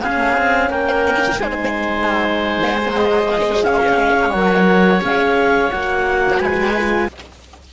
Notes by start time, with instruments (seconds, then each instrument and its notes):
0.00 horn C#4, cello C#4, oboe G#4, clarinet F5
0.36 cello C4
0.69 cello A#3, oboe A#4, clarinet G5
1.39 cello G#3, horn D#4, oboe C5, clarinet G#5
2.79 horn G#4
2.95 clarinet D#5
3.63 cello C#4, oboe C#5, clarinet F5
4.31 cello F#3, horn A#4, clarinet F#5
5.00 cello C#4, horn G#4, clarinet F5
5.71 cello A#3, horn F#4, clarinet F#5
6.39 cello G#3, oboe B4, clarinet G#5
6.76 horn F4